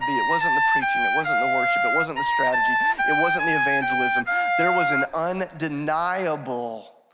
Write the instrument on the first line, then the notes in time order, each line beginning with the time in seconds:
trumpet
0.00 A#5
0.40 A5
0.81 G5
1.24 F5
2.15 A#5
2.52 A5
2.97 G5
3.38 G#5
3.81 G5
4.26 F5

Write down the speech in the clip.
be? It wasn't the preaching, it wasn't the worship, it wasn't the strategy strategy, it wasn't the evangelism. There was an undeniable